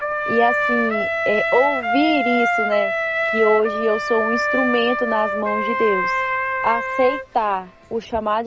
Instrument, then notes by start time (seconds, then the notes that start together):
trumpet
0.00 D5
0.90 E5
1.81 F5
2.70 E5
3.64 D5
5.45 C5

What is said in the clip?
E assim, é, ouvir isso, né? Que hoje eu sou um instrumento nas mãos de Deus. Aceitar o chamado